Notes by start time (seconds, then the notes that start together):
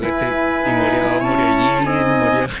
0.00 E4 B4 G#5
0.63 D#4
1.20 C#4 C#5 A5
1.84 C4 D#4 D#5 G#5